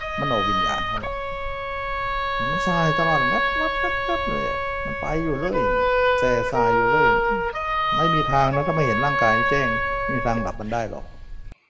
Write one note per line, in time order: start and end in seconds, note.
0.00 1.00 D#5
1.02 5.52 C#5
5.52 6.52 B4
6.53 7.53 A#4
7.53 8.50 D#5
8.50 10.50 C#5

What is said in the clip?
มโนวิญญาณของเรามันสายตลอดแวบแวบแวบแวบเลยมันไปอยู่เลยเนี่ยแส่สายอยู่เลยไม่มีทางนะถ้าไม่เห็นร่างกายนี่แจ้งไม่มีทางดับมันได้หรอก